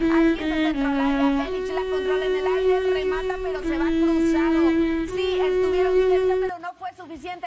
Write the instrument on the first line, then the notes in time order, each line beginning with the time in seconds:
viola
0.00 E4
0.39 D#4
0.74 C#4
1.45 F#4
3.63 E4
5.08 F#4